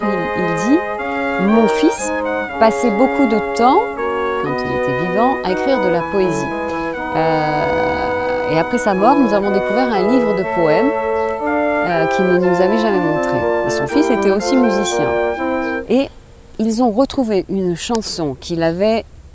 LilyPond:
<<
  \new Staff \with { instrumentName = "trumpet" } { \time 4/4 \tempo 4 = 121 dis''2 f''4 g''4 | gis''8 fis''8 f''2. | cis''4 dis''2 fis''4 | gis''2 fis''2~ |
fis''2 gis''4 fis''4 | e''2. f''4 | g''4 a''2. | g''4 f''8 g''2~ g''8 | }
  \new Staff \with { instrumentName = "horn" } { \time 4/4 c''2 cis''2 | c''4 gis'2. | fis'2. b'4~ | b'8 a'8 b'2.~ |
b'2~ b'8 cis''8 dis''4 | b'4 cis''2 d''4 | c''2 d''2 | g'4 c''4 d''4 c''8 ais'8 | }
  \new Staff \with { instrumentName = "saxophone" } { \time 4/4 gis'2. ais'4 | dis'4 cis'2.~ | cis'4 b2 fis'8 dis'8 | e'2 dis'2~ |
dis'2 e'4 fis'4 | gis'4 a'2. | g'4 f'2. | e'4 f'2 e'4 | }
  \new Staff \with { instrumentName = "bassoon" } { \time 4/4 gis2 cis'4 dis4 | gis4 cis2. | ais4 b2 dis'8 b8 | e8 fis8 gis8 e8 b2~ |
b2 e4 b4 | e4 a2 d'4 | e'4 f'8 e'8 d'8 c'8 ais8 a8 | ais8 g8 a4 ais4 c'4 | }
>>